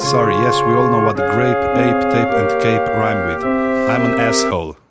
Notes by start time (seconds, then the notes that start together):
0.00 C#3 F4 G#4 C#5
1.14 C#4 G#4 C#5 F5
1.72 C4
2.28 A#3 G4
3.42 C4 C5 E5
3.97 A#4